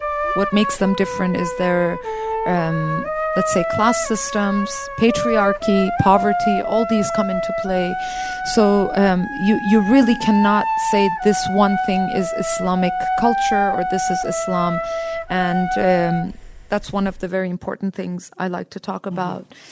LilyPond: \new Staff \with { instrumentName = "flute" } { \time 4/4 \tempo 4 = 118 d''4 cis''8 b'2~ b'8 | a'4 cis''4 dis''4 e''4 | cis''2 d''4 e''8 f''16 g''16 | f''4 e''2 fis''4~ |
fis''2 gis''2 | a''2 fis''2 | e''4 fis''4 g''4 fis''4 | e''2 fis''2 | }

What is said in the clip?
what makes them different is their um, let's say class systems, patriarchy, poverty, all these come into play. So um, you you really cannot say this one thing is Islamic culture or this is Islam, and um, that's one of the very important things I like to talk about.